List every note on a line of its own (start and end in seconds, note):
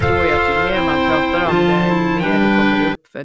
0.00 0.73 F4
0.00 0.73 A4
0.00 2.22 C5
0.00 0.74 F5
0.73 1.47 C4
0.73 1.47 E4
0.73 1.47 G5
1.47 2.22 F3
1.47 1.84 F4
1.47 2.20 A5
1.86 2.21 E4
2.20 2.95 G3
2.20 2.95 D4
2.20 2.95 B4
2.20 2.94 G5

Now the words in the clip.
tror ju att ju mer man pratar om det, ju mer det kommer upp för